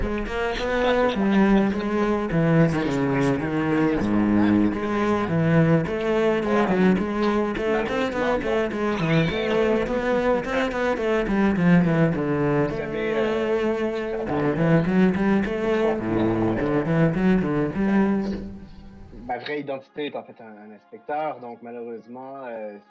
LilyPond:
\new Staff \with { instrumentName = "cello" } { \time 4/4 \tempo 4 = 105 gis8 ais8 b4 g4 gis4 | e8. dis16 cis4 dis4 gis,4~ | gis,16 gis4 e4 a4 gis8 fis16~ | fis16 gis4 a8 c'8 b8 a8 gis8 e16~ |
e16 a4 b4 c'8 b8 a8 g16~ | g16 f8 e8 d4 a4.~ a16~ | a4 d8 e8 fis8 g8 a4 | a,4 d8 e8 fis8 d8 g4 | }